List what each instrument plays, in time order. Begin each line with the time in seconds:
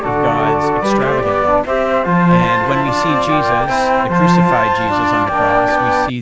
0.00 cello D3, trombone F#4, flute A4 D5
0.82 cello G3, trombone G4, flute B4
1.03 cello A3, flute C5
1.22 cello B3, flute D5
1.46 trombone D4
1.65 cello C4, trombone G4, flute C5 E5
2.03 cello F3, trombone F4, flute A5
2.43 cello F4
2.66 cello E4
2.85 cello D4, flute D5
3.06 cello C4
3.29 cello A#3, flute G5
3.67 cello C4, trombone E4, flute C5
4.08 cello F3, trombone F4, flute A5
4.49 cello F4
4.88 cello D4, flute D5
5.28 cello A#3, trombone D4, flute G5
5.70 cello B3